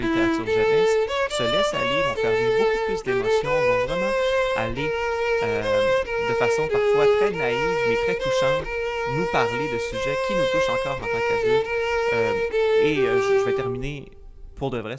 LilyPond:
\new Staff \with { instrumentName = "violin" } { \time 4/4 \tempo 4 = 139 e'4 a'4. cis''8 d''4 | cis''4 a'2 g'8 a'8 | b'4 c''2 ais'4~ | ais'4 c''4 ais'4. gis'8~ |
gis'4 ais'2 c''4 | ais'2. c''4~ | c''4. ais'4 a'8 ais'4~ | ais'4 a'4 g'2 | }